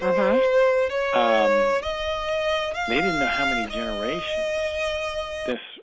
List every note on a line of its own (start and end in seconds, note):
0.00 0.89 C5
0.89 1.82 C#5
1.82 2.74 D#5
2.74 3.66 F5
3.70 5.52 D#5